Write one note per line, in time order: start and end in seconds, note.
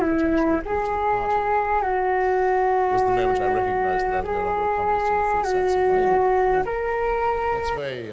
0.00 0.60 E4
0.65 1.82 G#4
1.82 4.22 F#4
4.23 5.43 G#4
5.43 6.63 F#4
6.65 7.78 A#4